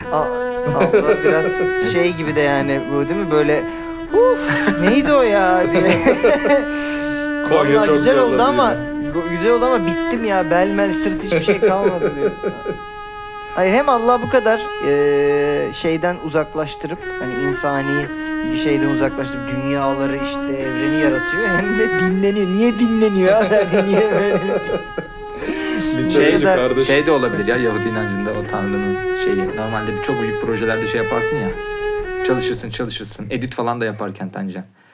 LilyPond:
\new Staff \with { instrumentName = "cello" } { \time 4/4 \tempo 4 = 59 b4 fis'4 e'2 | d'4 e'4 d'2~ | d'4 e'4 dis'4 gis'4~ | gis'1~ |
gis'8. fis'8 f'8 dis'4 cis'4~ cis'16~ | cis'16 dis'8 f'8 fis'8 gis'2~ gis'16~ | gis'4 dis'4 f'2 | fis'4 gis'4 a'4 gis'8 fis'8 | }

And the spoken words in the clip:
A- Allah biraz şey gibi de yani bu değil mi? Böyle huf neydi o ya diye. Konya Vallahi çok güzel oldu ama yine. güzel oldu ama bittim ya belmel sırt hiçbir şey kalmadı diye. Hayır hem Allah bu kadar eee, şeyden uzaklaştırıp hani insani şeyden uzaklaştırıp dünyaları işte evreni yaratıyor hem de dinleniyor. Niye dinleniyor? Yani niye böyle bir- kadar- kardeşim. Şey de olabilir ya Yahudi inancında o tanrının şeyi. Normalde bir- çok büyük projelerde şey yaparsın ya. Çalışırsın çalışırsın. Edit falan da yaparken Tancan.